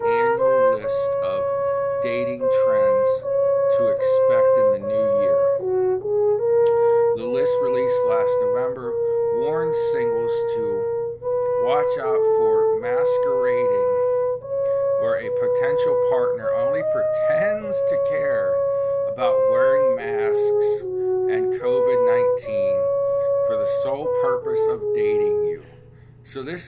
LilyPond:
\new Staff \with { instrumentName = "horn" } { \time 4/4 \tempo 4 = 75 ais'8 c''8 cis''2 c''4 | cis''4 c''4 cis''4 fis'8 gis'8 | ais'4 b'2 ais'4~ | ais'2 b'4 a'4 |
b'2 cis''4 b'4~ | b'8 cis''8 dis''4 cis''2 | c''4 gis'4 fis'4 b'4 | cis''2 b'8 a'8 gis'4 | }